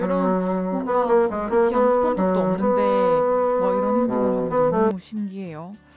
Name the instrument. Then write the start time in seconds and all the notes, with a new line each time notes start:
bassoon
0.00 F#3
0.85 B3
1.07 A#3
1.30 G#3
1.49 A#3
1.72 B3
2.16 F#3
2.59 B3
4.07 B2
4.49 B3
4.71 A3